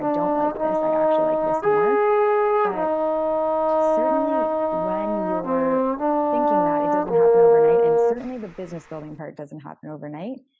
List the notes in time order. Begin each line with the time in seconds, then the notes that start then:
0.00 D4
0.56 D#4
1.62 G#4
2.72 D#4
5.43 C4
5.98 D4
7.08 A#3